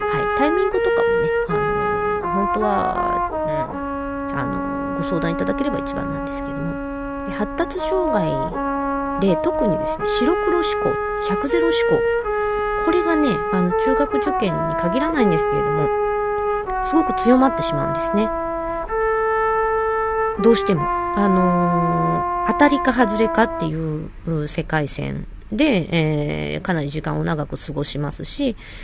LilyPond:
\new Staff \with { instrumentName = "trombone" } { \time 4/4 \tempo 4 = 81 gis'4 ais'4 gis'4 f'8 fis'8 | f'8 dis'8 cis'2.~ | cis'2~ cis'8 dis'4 cis'8~ | cis'8 dis'4 gis'2 ais'8~ |
ais'8 gis'2 a'8 gis'16 fis'16 e'8~ | e'8 gis'2 fis'4 e'8~ | e'4. a'2 g'8 | f'2. e'4 | }